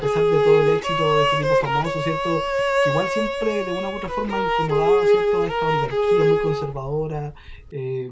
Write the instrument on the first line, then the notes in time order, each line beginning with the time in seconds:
violin
0.00 G#4
0.83 C#5
1.42 C5
1.65 A#4
1.84 C#5
4.07 B4
4.29 A#4
4.68 G#4
5.48 A#4
5.90 G#4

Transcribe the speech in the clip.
pesar de todo el éxito de este tipo famoso, ¿cierto? Que igual siempre de una u otra forma incomodaba, ¿cierto? A esta oligarquía muy conservadora, eh,